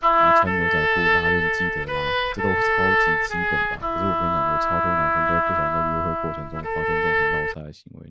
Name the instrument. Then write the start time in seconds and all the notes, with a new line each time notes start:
oboe
0.02 E4
0.45 A4
1.87 B4
2.38 A4
3.29 G#4
3.81 E4
6.63 A4